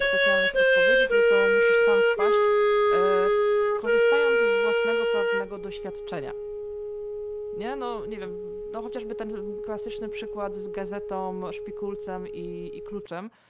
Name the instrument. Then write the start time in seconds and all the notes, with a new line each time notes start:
clarinet
0.00 C#5
0.54 C5
1.09 A#4
2.16 G#4
3.84 A#4
5.45 G#4